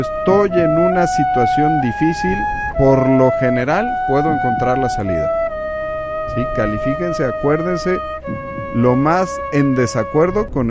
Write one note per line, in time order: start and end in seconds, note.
0.00 0.45 D#5
0.49 0.91 E5
0.91 1.81 F#5
1.81 2.72 G#5
2.73 3.64 E5
3.66 5.02 F#5
5.04 5.48 E5
5.48 8.21 D#5
8.21 10.48 C#5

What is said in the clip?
estoy en una situación difícil, por lo general puedo encontrar la salida. ¿sí? Califíquense, acuérdense, lo más en desacuerdo con